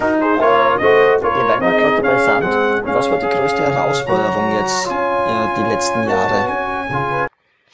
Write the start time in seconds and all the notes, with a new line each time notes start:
0.00 D#4 F#4 A#4
0.20 G#4 C5
0.39 A#3 F4 A#4 C#5
0.77 A3 F#4 C5 D#5
1.21 A#3 F4 A#4 C#5
1.58 C4 D#4 G#4 D#5
2.01 C#4 F5
2.41 G#3 C4 F#5
2.82 C#4 F5
3.22 G#4 C#5
3.64 C#3
4.06 F#3 F#4 A#5
4.85 C#4 F4 G#5
6.05 A#3 F#4 A5
6.31 B3
6.47 C#4 G#5
6.89 C#3 F4
7.10 B4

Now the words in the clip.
Ähm, ja, weil wir gerade dabei sind, was war die größte Herausforderung jetzt ja, die letzten Jahre?